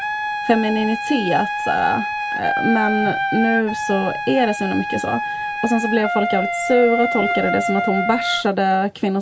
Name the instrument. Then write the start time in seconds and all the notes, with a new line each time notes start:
trumpet
0.00 G#5
2.42 G5
3.66 G#5
6.03 F5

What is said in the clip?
femininitet. Så här. Äh, Men nu så är det så mycket så. Och sen så blev folk jävligt sura och tolkade det som att hon bashade kvinnor